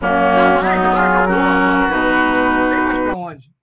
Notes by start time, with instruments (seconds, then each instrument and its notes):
0.01 bassoon F#2, clarinet A#3, oboe C#4, flute F#4
0.60 bassoon F#3, clarinet B3, oboe D#4
0.94 oboe F4, flute G#4
1.26 clarinet C#4, oboe F#4, flute A#4
1.89 bassoon B2, clarinet D#4, flute B4